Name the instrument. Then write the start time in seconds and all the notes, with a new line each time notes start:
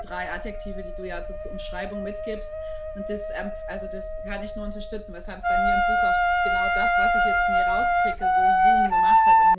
flute
0.00 D#5
5.42 F5
8.19 F#5
8.90 A5